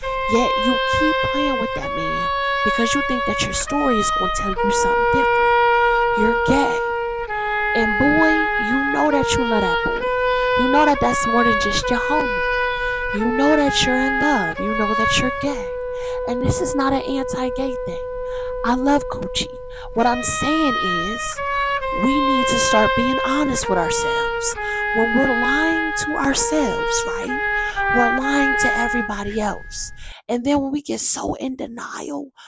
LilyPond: \new Staff \with { instrumentName = "oboe" } { \time 4/4 \tempo 4 = 66 c''2 cis''2 | dis''4 ais'2. | gis'2 ais'4 b'4 | cis''4 b'4. a'8 gis'4 |
cis''4 b'2.~ | b'2 dis''4. cis''8 | c''2 ais'4 gis'4~ | gis'4 ais'4 gis'8 g'8 gis'4 | }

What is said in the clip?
Yet you keep playing with that man because you think that your story is going to tell you something different. You're gay. And boy, you know that you love that boy. You know that that's more than just your homie. You know that you're in love. You know that you're gay. And this is not an anti gay thing. I love coochie. What I'm saying is, we need to start being honest with ourselves. When we're lying to ourselves, right? We're lying to everybody else. And then when we get so in denial,